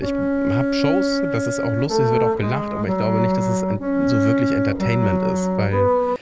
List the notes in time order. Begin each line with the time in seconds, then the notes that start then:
0.00 C#4
1.88 A3
2.40 G#3
2.86 F#3
3.78 C#4
4.79 F#3
5.70 B3